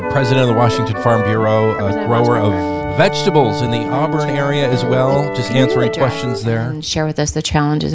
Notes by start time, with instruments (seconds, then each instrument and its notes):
0.00 tuba B3, trombone D4, horn G#4, trumpet B4
0.44 tuba C4, trombone E4, trumpet A4, horn A4
0.92 tuba B3, trombone F#4, horn B4, trumpet D5
1.37 tuba C#4, trombone E4, horn A4, trumpet E5
1.84 tuba D4, trombone D4, trumpet F#5
2.74 tuba D3
3.70 tuba D4
4.35 tuba C#4
4.59 tuba B3, horn B4
4.82 tuba A3
5.04 tuba G3, trumpet E5
5.51 tuba A3, horn A4
5.95 trombone C#4
6.22 horn G4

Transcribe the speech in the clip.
president of the Washington Farm Bureau, a grower of vegetables in the Auburn area as well. Just answering questions there. And share with us the challenges